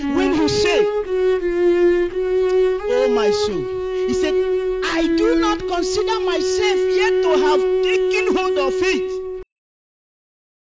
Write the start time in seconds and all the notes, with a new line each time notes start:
0.00 C#4
0.34 G#4
1.05 F#4
1.40 F4
2.11 F#4
2.79 G#4
3.51 F#4
4.91 E4
5.58 F#4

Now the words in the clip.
when he said, Oh my soul. He said, I do not consider myself yet to have taken hold of it.